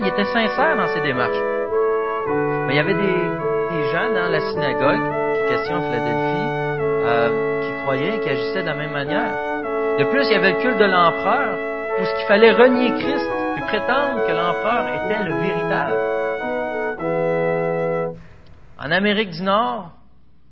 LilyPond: <<
  \new Staff \with { instrumentName = "trumpet" } { \time 4/4 \tempo 4 = 106 d''2. cis''4 | b'2 cis''2 | d''4 e''4 fis''2 | e''1 |
fis''4 e''2.~ | e''2~ e''8 fis''8 gis''4~ | gis''4 fis''2 gis''4 | fis''2 e''2 | }
  \new Staff \with { instrumentName = "horn" } { \time 4/4 b'4 a'4 b'4 a'4~ | a'4 gis'4 a'2~ | a'1~ | a'1~ |
a'1~ | a'4 cis''2 b'4 | cis''2 b'8 a'8 gis'4 | cis''4 b'8 a'8 gis'2 | }
  \new Staff \with { instrumentName = "trombone" } { \time 4/4 fis'2 e'2 | fis'4 e'2. | d'4. cis'8 d'2 | cis'1 |
d'4 cis'2.~ | cis'4 a'2 gis'8 fis'8 | e'2 dis'4 e'4~ | e'4 dis'4 b2 | }
  \new Staff \with { instrumentName = "tuba" } { \time 4/4 b4 fis4 gis4 a4 | d4 e4 a4. g8 | fis8 d8 a4 d2 | a1 |
d'4 a2.~ | a2 cis'8 dis'8 e'8 dis'8 | cis'8 b8 a4 b8 fis8 e4 | a4 b4 e2 | }
>>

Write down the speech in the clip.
Il était sincère dans ses démarches. Mais il y avait des, gens dans la synagogue, qui question à Philadelphie, euh, qui croyaient et qui agissaient de la même manière. De plus, il y avait le culte de l'empereur, où ce qu'il fallait renier Christ, puis prétendre que l'empereur était le véritable. En Amérique du Nord,